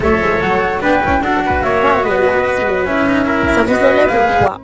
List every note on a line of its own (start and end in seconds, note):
0.00 0.20 A3
0.00 0.80 A4
0.00 0.81 C#5
0.00 0.41 E5
0.20 0.40 G#3
0.41 0.82 F#3
0.41 0.82 F#5
0.80 1.02 B3
0.80 1.01 D4
0.80 1.22 B4
0.80 1.23 G5
1.02 1.20 C#4
1.02 1.22 E4
1.20 1.61 D4
1.20 2.87 F#4
1.20 1.43 A4
1.20 1.62 F#5
1.45 1.63 B4
1.62 2.04 A#3
1.62 2.04 C#5
1.62 2.02 E5
2.03 2.84 B3
2.03 3.26 B4
2.03 2.84 D#5
2.84 3.66 C#4
2.84 3.06 E4
2.84 3.67 E5
3.06 3.25 D#4
3.25 3.66 E4
3.25 3.66 A#4
3.66 4.08 B3
3.66 4.07 F#4
3.66 4.48 B4
3.66 4.08 D#5
4.08 4.26 A#3
4.08 4.48 G#4
4.08 4.48 F5
4.26 4.47 G#3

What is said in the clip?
Euh, pas relax, mais ça vous enlève un poids,